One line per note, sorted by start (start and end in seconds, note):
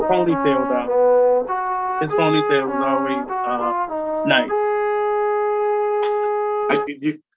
0.00 0.28 D#4
0.28 0.85 C#4
0.85 1.45 B3
1.48 2.08 F#4
2.09 2.67 G#4
2.67 3.27 C#4
3.28 3.58 F#4
3.60 3.88 F4
3.88 4.48 D#4
4.48 6.87 G#4